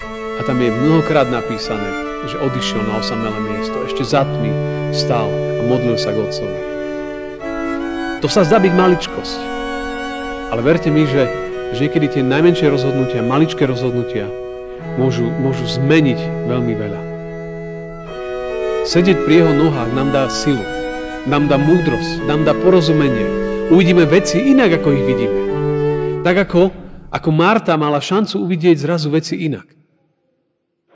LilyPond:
<<
  \new Staff \with { instrumentName = "violin" } { \time 4/4 \tempo 4 = 73 e''2 f''8 e''4.~ | e''4 d''2.~ | d''4 e''8 fis''8 g''4 fis''4~ | fis''4 e''4 dis''2~ |
dis''2 e''2~ | e''2 dis''4 e''4 | fis''2 gis''4 cis''4~ | cis''4 d''4 b'4 a'4 | }
  \new Staff \with { instrumentName = "viola" } { \time 4/4 cis''2 d''2 | cis''4 a'2.~ | a'2 b'4 cis''4~ | cis''4 ais'4 b'2~ |
b'1~ | b'2~ b'8 a'8 gis'4 | cis''4 b'2 a'4~ | a'2 g'4. fis'8 | }
  \new Staff \with { instrumentName = "viola" } { \time 4/4 a'2. b'4 | a'8 g'8 fis'2.~ | fis'4 e'4 d'4 cis'4~ | cis'4 fis'2.~ |
fis'2 gis'2~ | gis'2 fis'4 e'4~ | e'4 dis'4 e'2~ | e'4 d'2. | }
  \new Staff \with { instrumentName = "double bass" } { \time 4/4 a2 d'4 g4 | a4 d2. | d'4 cis'4 b4 ais4~ | ais4 fis4 b2~ |
b2 e2~ | e2 b4 cis'8 b8 | a4 b4 e4 a4 | g4 fis4 g4 d4 | }
>>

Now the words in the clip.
a tam je mnohokrát napísané, že odišiel na osamelé miesto. Ešte za tmy vstal a modlil sa k otcovi. To sa zdá byť maličkosť. Ale verte mi, že, že niekedy tie najmenšie rozhodnutia, maličké rozhodnutia môžu, môžu zmeniť veľmi veľa. Sedieť pri jeho nohách nám dá silu, nám dá múdrosť, nám dá porozumenie. Uvidíme veci inak, ako ich vidíme. Tak ako, ako Marta mala šancu uvidieť zrazu veci inak.